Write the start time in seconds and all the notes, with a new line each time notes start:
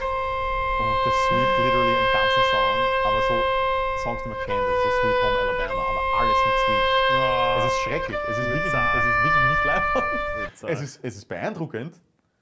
0.00 C5
4.48 B4
5.68 C5
8.12 D5